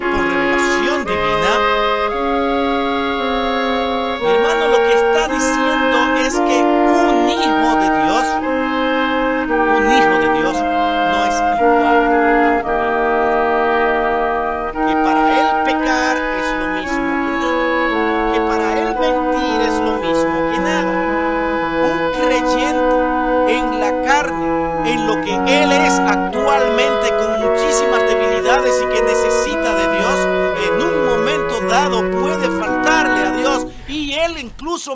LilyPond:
<<
  \new Staff \with { instrumentName = "flute" } { \time 4/4 \tempo 4 = 57 cis''4 dis''4 f''2 | g''4 gis''4 f''4 g''4 | gis''4 g''4 f''2 | dis''2 g''4 gis''4~ |
gis''4 fis''2 gis''4~ | gis''4 fis''2 gis''4 | fis''4 e''2 dis''4 | e''8 dis''8 cis''2 b'4 | }
  \new Staff \with { instrumentName = "oboe" } { \time 4/4 gis'4 c''4 cis''2~ | cis''4 c''4 ais'2 | c''4 g'4 c''4 ais'8 gis'8 | g'2 ais'4 b'4 |
cis''2 b'2~ | b'1 | ais'4 b'4 cis''4 b'4~ | b'2~ b'8 ais'8 fis'4 | }
  \new Staff \with { instrumentName = "clarinet" } { \time 4/4 f'4 gis'2. | ais'4 dis'4 f'4 dis'4~ | dis'2. d'4 | ais2 dis'2 |
e'2 dis'4 e'4~ | e'4 dis'2 e'8 dis'8 | cis'4 gis'4 fis'2 | e'8 fis'8 gis'4 fis'8. e'16 dis'4 | }
  \new Staff \with { instrumentName = "bassoon" } { \time 4/4 cis'4 gis4 cis'4 c'4 | ais4 c'4 d'4 dis'4 | c'4 ais4 gis4 ais4 | dis2 dis'2 |
cis'8 b8 a4 b8 a8 e8 fis8 | gis8 e8 b2 e4 | fis4 gis4 ais4 b8 ais8 | gis8 fis8 e4 fis4 b,4 | }
>>